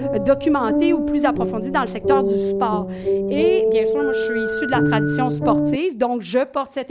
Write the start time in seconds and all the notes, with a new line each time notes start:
0.00 C#4
0.66 D4
1.35 F#3
2.03 G3
2.70 F#3
3.03 G3
3.35 A3
4.73 D3
5.41 D4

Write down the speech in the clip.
documentée ou plus approfondie dans le secteur du sport. Et bien sûr, moi, je suis issue de la tradition sportive, donc je porte cet